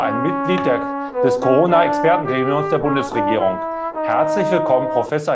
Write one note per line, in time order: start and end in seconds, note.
0.00 1.12 C#4
1.12 1.39 B3
1.39 1.67 C#4
1.68 2.24 D4
2.24 2.81 G4
2.83 3.11 C#4
3.13 3.38 D4
3.38 3.94 E4
3.94 5.07 D#4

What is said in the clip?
ein Mitglied der, des Corona-Expertengremiums der Bundesregierung. Herzlich willkommen, Professor